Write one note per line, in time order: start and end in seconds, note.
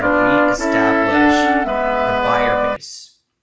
0.00 0.56 B3
0.00 0.56 D4
0.00 0.56 F4
0.00 0.57 D5
0.56 1.09 C#4
0.56 1.10 E4
0.56 1.67 A4
0.56 1.13 E5
1.09 1.65 D4
1.09 1.37 D4
1.09 1.65 F#5
1.40 1.63 C#4
1.63 2.76 G#3
1.63 2.74 B3
1.63 2.76 B4
1.63 2.20 E5
2.22 2.76 D5